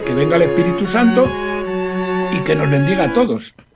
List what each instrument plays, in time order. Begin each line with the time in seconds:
0.00 cello C#3, viola F4, violin G#4 C#5
0.83 cello F#3, viola F#4, violin C#5 F#5
1.22 cello G#3, violin G#5
1.65 cello F#3, violin A5
2.43 cello C#4, violin G#5
2.88 viola E4
3.05 violin B4